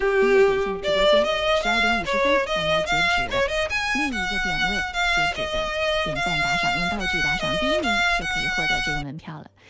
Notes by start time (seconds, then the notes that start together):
0.00 G4
0.83 D5
1.24 D#5
1.62 F5
2.05 C#5
2.46 D#5
2.86 F5
3.30 C#5
3.48 D#5
3.69 G#5
4.12 F#5
4.93 F5
5.35 D#5
6.15 F5
7.00 F#5
7.39 D#5
7.83 F5
8.21 F#5